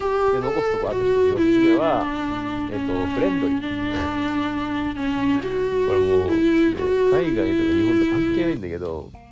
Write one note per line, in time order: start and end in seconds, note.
0.00 0.42 G4
0.42 0.87 A4
0.91 1.36 F#4
1.36 1.80 E4
1.80 2.70 D4
2.72 3.61 C#4
3.61 4.95 D4
4.95 5.40 C#4
5.42 6.28 F#4
6.28 6.73 E4
6.78 7.23 F#4
7.23 8.57 E4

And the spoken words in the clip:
で残すとこあと1つ4つ目は えっ、とフレンドリーこれもうね海外とか日本と関係ないんだけど